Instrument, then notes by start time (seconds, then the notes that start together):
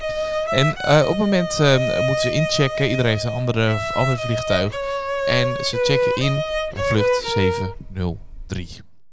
violin
0.00 D#5
0.47 E5
0.76 F#5
1.00 D#5
3.66 E5
4.17 D#5
4.71 C#5
5.72 B4
6.20 D#5
6.76 C#5
6.96 B4
7.22 A#4